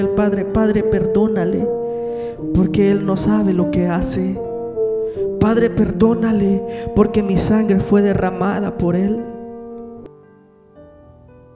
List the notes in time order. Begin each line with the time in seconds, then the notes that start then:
0.00 G3
0.79 A3
1.59 A#3
2.38 D#3
3.15 D#4
3.57 D4
3.95 C4
4.35 A#3
4.74 A3
5.15 G3
5.53 F3
6.28 A#3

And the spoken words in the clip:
al Padre, Padre, perdónale porque Él no sabe lo que hace. Padre, perdónale porque mi sangre fue derramada por Él.